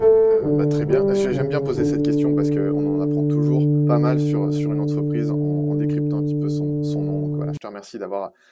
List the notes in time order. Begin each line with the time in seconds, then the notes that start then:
0.00 A3
0.42 D3
0.89 G3
1.31 C#3
1.76 D3